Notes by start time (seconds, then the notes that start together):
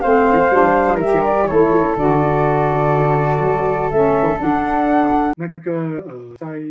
0.00 A3 C4 C5 F5
0.51 G3 D4
0.96 G4 A#4 E5
1.24 D5
1.47 A3 E4 A4 C#5
1.96 D3 F#4 D5
3.40 F#3
3.90 A3 C#4 E5
4.37 D4 F#5